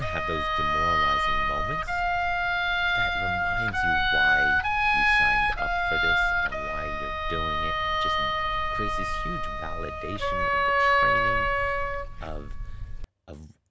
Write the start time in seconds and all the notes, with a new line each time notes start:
0.00 D#5
1.87 F5
3.72 F#5
4.63 G#5
5.56 F5
6.51 D#5
10.20 C#5